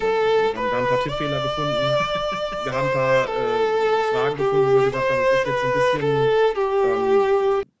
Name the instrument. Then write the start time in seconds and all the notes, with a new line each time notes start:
violin
0.00 A4
0.56 B4
1.08 D5
2.71 C5
3.26 A4
4.38 G4
4.92 C5
5.44 B4
6.00 A4
6.55 G4